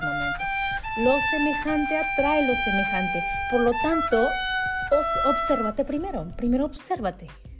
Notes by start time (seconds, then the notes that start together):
0.00 F5
0.38 G5
0.83 A5
1.67 G5
3.71 A5
3.91 E5
4.10 F#5
4.91 E5